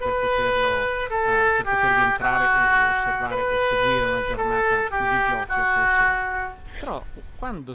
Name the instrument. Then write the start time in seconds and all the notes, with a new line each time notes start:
oboe
0.00 B4
1.10 A4
1.64 G4
2.20 F#4
3.30 B4
4.37 A4
4.90 G4
5.48 F#4